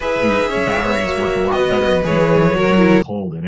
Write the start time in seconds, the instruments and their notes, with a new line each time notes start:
0.00 cello E4, viola G#4, violin B4 E5
0.27 cello D#4
0.49 cello C#4, violin C#5
0.80 cello B3
1.00 cello A#3, viola F#4
1.51 cello B3, violin B4 D#5
2.03 cello E3, viola G#4, violin C#5
2.53 cello F#3, viola F#4, violin A#4
2.78 viola E4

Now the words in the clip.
The, the batteries work a lot better in heat than they do in cold, and